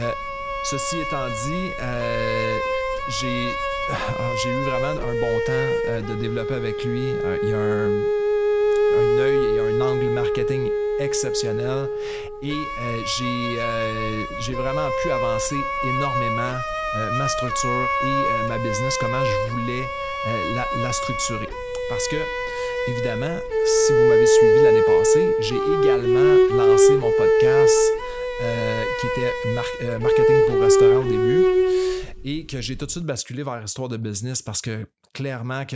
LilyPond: \new Staff \with { instrumentName = "viola" } { \time 4/4 \tempo 4 = 60 cis''2 c''4 cis''4 | c''4 ais'4 gis'2~ | gis'1~ | gis'8 cis''2 c''4 cis''8~ |
cis''8 dis''4 cis''4 c''4 cis''8~ | cis''4. b'2 a'8~ | a'4. g'8 fis'8 g'8 a'4 | b'2 a'8 g'8 fis'4 | }